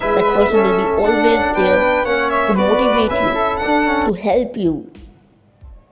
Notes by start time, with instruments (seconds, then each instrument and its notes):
0.00 tuba G#3, trombone E4, flute B4, violin E5
0.28 trombone B3
0.49 tuba A3, trombone C#4, flute A4
1.03 tuba D4, trombone D4, violin F#5
1.27 tuba C#4
1.54 tuba B3, flute B4, violin G5
2.04 tuba A#3, trombone C#4, flute C#5, violin F#5
2.29 violin E5
2.54 tuba B3, trombone F#4, flute B4, violin D5
3.09 tuba C#4, trombone E4, violin E5
3.34 flute A4
3.57 trombone D4, violin F#5
3.64 tuba D4
3.85 trombone C#4